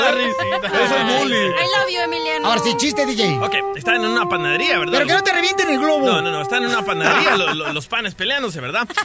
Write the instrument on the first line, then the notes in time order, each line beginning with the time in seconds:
saxophone
0.00 C5
0.65 G4
1.29 C5
1.91 A#4
2.87 G#4
3.14 G4
3.79 F4
5.05 G4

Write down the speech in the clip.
Eh. Eso es bullying. I love you, Emiliano. Ahora sí, chiste, DJ. Ok, están en una panadería, ¿verdad? Pero que no te revienten el globo. No, no, no, están en una panadería lo- lo- los panes peleándose, ¿verdad?